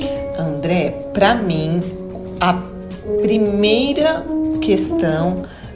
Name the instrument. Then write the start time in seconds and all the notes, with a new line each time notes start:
tuba
0.00 C#4
1.20 F#3
3.05 G#3
3.66 C#4
4.24 D#4
4.90 E4
5.16 C#4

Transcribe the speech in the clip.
André, para mim, a primeira questão